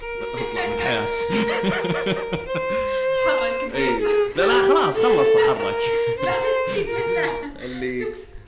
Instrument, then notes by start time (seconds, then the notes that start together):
violin
0.00 A#4
2.46 C5
3.73 A#4
4.00 G#4
4.36 G4
4.94 A4
5.56 A#4
6.16 C5
6.85 A#4